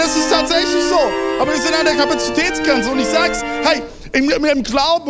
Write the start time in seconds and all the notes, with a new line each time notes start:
0.00 C4 D#4 D#5 A5
0.50 D4 F4 D5 A#5
0.96 E4 G4 C5
1.44 F4 A5
1.92 A#3 D5
2.42 D#4 A#4 G5
2.90 A3 C5 F5
3.36 A#3 D4 A#4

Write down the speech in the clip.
es ist tatsächlich so. Aber wir sind an der Kapazitätsgrenze und ich sag's, hey, im, im Glauben